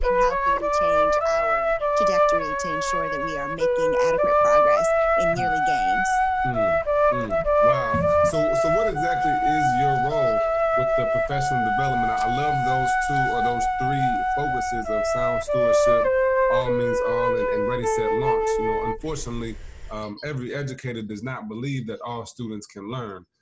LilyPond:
\new Staff \with { instrumentName = "flute" } { \time 4/4 \tempo 4 = 101 b'8 cis''8 d''4 e''4 d''4 | cis''2 b'4 d''4 | e''4 fis''2 e''8 d''8 | cis''16 e''16 d''8 cis''8 d''8 e''4 fis''4~ |
fis''4 e''2 fis''4~ | fis''1~ | fis''4 e''4 d''4 c''4 | b'2 a'2 | }